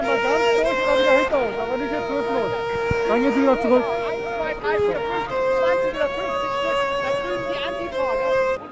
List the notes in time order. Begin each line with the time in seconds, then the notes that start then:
0.03 A#4
0.64 C5
1.31 A#4
4.62 G#4
4.95 A#4
5.29 C5
5.93 C#5
7.91 C5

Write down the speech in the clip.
einmal ganz durch oder wieder hinter uns, aber nicht jetzt zwischen uns. Dann gehen Sie wieder zurück. 1, 2, 3, 4, 5, 20 oder 50 Stück. Da drüben die Antifa. Gell? Und